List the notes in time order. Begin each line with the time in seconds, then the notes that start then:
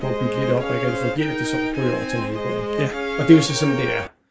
0.00 G#3 G#4 C5 D#5
0.57 C#4 C#5 F5
0.89 C5
1.16 D#4 A#4 G5
1.73 C4 C5 G#5
2.32 G#3 G#4 D#5
2.91 C#4 C#5 F5
3.47 A#3 A#4 G5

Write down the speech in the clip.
på at bygge lidt op, og ikke rigtig fungerer, det så går over til naboen. Ja. Og det er jo så sådan, det er.